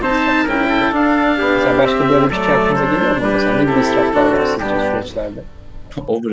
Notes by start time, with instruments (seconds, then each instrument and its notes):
0.00 bassoon C4, cello D#4, trumpet C5, oboe A5
0.43 bassoon C#4, cello E4, trumpet A#4, oboe G5
0.69 trumpet A4
0.92 bassoon D4, cello D4, oboe F5
1.37 bassoon B3, trumpet G4
1.83 cello C4, bassoon C4, oboe E5
2.28 bassoon F#3, cello A3, trumpet A4, oboe D5
2.75 cello D4, oboe C5
3.19 bassoon G3, trumpet G4, oboe B4
3.66 bassoon C3, cello E4, oboe A4
4.13 bassoon D3, cello D4, trumpet F#4
4.36 cello C4
4.58 bassoon G2, cello B3, trumpet D4, oboe G4